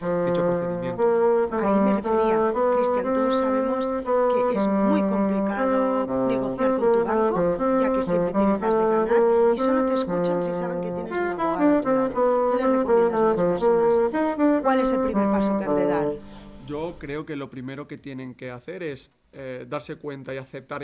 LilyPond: \new Staff \with { instrumentName = "bassoon" } { \time 4/4 \tempo 4 = 119 f2 ais4 a16 g8. | a4 b4 c'2 | b4 g2 c'4 | c4 c'8 ais8 a8 f8 c'4 |
f8 g8 a4 ais4 c'4 | f2 f'8 e'8 d'8 c'8 | b4 c'8 ais8 a8 f8 ais4 | dis'8 d'8 c'4 g4 d4 | }